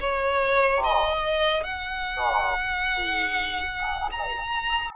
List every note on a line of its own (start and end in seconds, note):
0.00 0.82 C#5
0.83 1.63 D#5
1.63 4.09 F#5
4.11 4.90 A#5